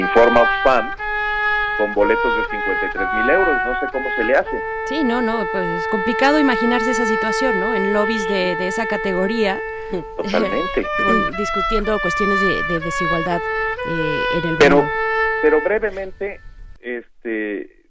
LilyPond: \new Staff \with { instrumentName = "oboe" } { \time 4/4 \tempo 4 = 122 g'2 gis'2 | ais'4 gis'4 fis'2 | gis'4 a'2.~ | a'1~ |
a'1~ | a'4 cis''4 d''4 e''4 | d''2 cis''4 a'4 | b'2 a'2 | }